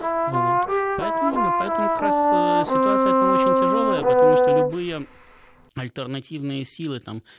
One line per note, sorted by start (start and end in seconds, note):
0.00 0.33 E4
0.33 0.66 F4
0.67 1.00 G4
1.00 1.33 E4
1.34 1.66 F4
1.66 2.00 E4
2.00 2.66 D4
2.68 4.02 C4
4.03 4.69 B3